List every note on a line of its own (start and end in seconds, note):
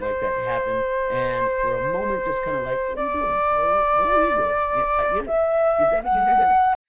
0.00 2.96 C5
2.96 5.21 D5
5.26 6.01 E5
6.03 6.75 F#5